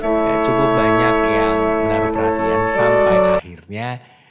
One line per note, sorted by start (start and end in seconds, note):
0.00 2.74 A3
0.00 2.75 E4
0.00 2.13 C#5
0.00 2.12 E5
2.12 3.39 A4
2.12 2.75 C#5
2.74 3.07 G#3
2.74 3.39 F#4
2.74 3.39 D5
3.08 3.39 F#3